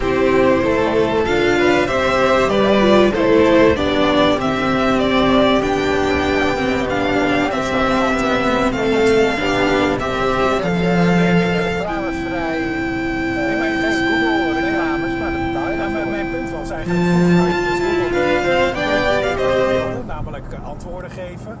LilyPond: <<
  \new Staff \with { instrumentName = "violin" } { \time 4/4 \tempo 4 = 96 c''2 f''4 e''4 | d''4 c''4 d''4 e''4 | d''4 g''2 f''4 | e''2 f''2 |
e''4 f''2 g''4~ | g''1~ | g''2. a''4~ | a''4 f''4 g''8. f''16 dis''4 | }
  \new Staff \with { instrumentName = "violin" } { \time 4/4 g'4 a'4. b'8 c''4 | b'4 a'4 g'2~ | g'1~ | g'2 a'4 g'4 |
c''1~ | c''1~ | c''1~ | c''4 b'8 c''8 d''4 c''4 | }
  \new Staff \with { instrumentName = "viola" } { \time 4/4 e'2 f'4 g'4~ | g'8 f'8 e'4 d'4 c'4~ | c'4 d'4. c'8 d'4 | c'2. d'4 |
g'4 a'2 e'4~ | e'1~ | e'2. f'4~ | f'2 d'8 g'4. | }
  \new Staff \with { instrumentName = "cello" } { \time 4/4 c'4 a4 d'4 c'4 | g4 a4 b4 c'4~ | c'4 b2. | c'4 b4 a4 b4 |
c'4 f2 c'4~ | c'1~ | c'2. f4 | f'8 e'8 d'8 c'8 b4 c'4 | }
>>